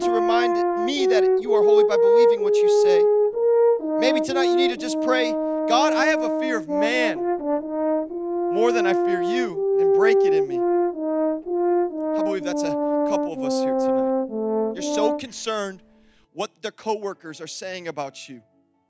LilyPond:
\new Staff \with { instrumentName = "horn" } { \time 4/4 \tempo 4 = 126 f'2 fis'4 gis'4 | ais'4 gis'2 ais'4 | dis'4 f'4 dis'2~ | dis'2 d'8 dis'8 f'8 d'8 |
dis'4 f'2. | g'2 f'4 dis'4 | f'4 dis'4 d'2 | c'2 a4 d'4 | }